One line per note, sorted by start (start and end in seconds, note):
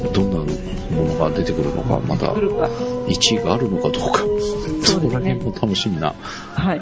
0.00 0.44 B3
0.44 0.90 F#3
0.92 1.83 B3
1.83 2.29 B2
2.30 2.53 G#3
2.53 2.77 A#3
2.77 3.23 B3
3.24 3.71 A#3
3.72 4.16 B3
4.16 4.62 G#3
4.62 4.85 D#3
4.85 5.08 E3
5.08 5.55 F#3